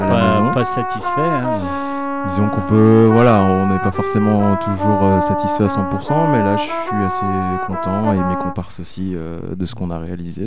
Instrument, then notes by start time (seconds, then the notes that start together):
trombone
0.00 D#4
0.19 F4
0.58 F#4
1.02 F4
1.42 D#4
1.60 C#4
3.09 F#4
3.94 G4
4.39 E4
4.78 D4
5.61 C#4
6.06 D4
6.68 E4
6.86 F#4
7.72 E4
8.03 D4
8.14 C#4